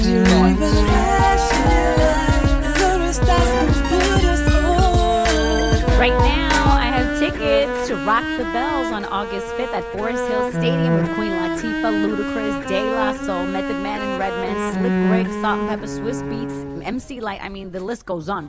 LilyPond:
\new Staff \with { instrumentName = "cello" } { \time 4/4 \tempo 4 = 114 fis4 gis4 ais4 b4 | cis'4 d'8 cis'8 b4 cis'4 | d'4 a2 b4 | cis'4 d'4 a8 b8 cis'8 dis'8 |
e'4 ais2 b4 | e4 e'4 dis'4 cis'4 | c'4 cis'4. c'8 ais8 gis8 | fis4 gis4 cis2 | }